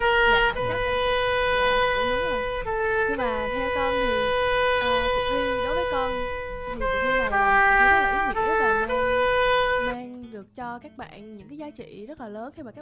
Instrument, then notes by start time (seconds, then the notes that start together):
oboe
0.00 A#4
0.55 B4
2.65 A4
3.17 B4
6.80 C5
7.31 G4
8.34 A4
8.88 B4